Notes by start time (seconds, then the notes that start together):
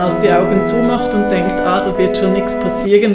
0.00 E3 B3 G#4 E5
0.96 B3 D4 B4 F#5
1.91 G#3 B3 E5